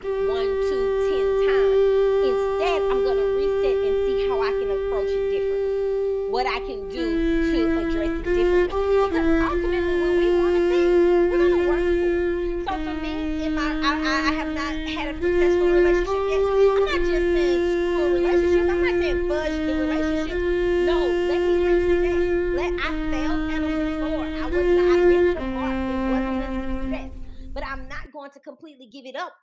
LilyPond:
\new Staff \with { instrumentName = "viola" } { \time 4/4 \tempo 4 = 71 g'1~ | g'1~ | g'16 e'4. f'8 g'8 e'8 f'8.~ | f'2. dis'4~ |
dis'2 f'4 g'4 | f'2. dis'4 | f'2. dis'4~ | dis'4 f'4 c'2 | }